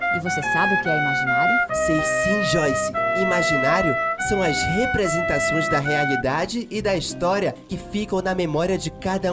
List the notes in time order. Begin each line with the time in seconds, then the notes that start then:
0.00 F5
0.24 F#5
0.42 G#5
0.84 F#5
1.26 F5
1.69 D#5
2.93 E5
4.18 F#5
5.03 E5
5.83 F#5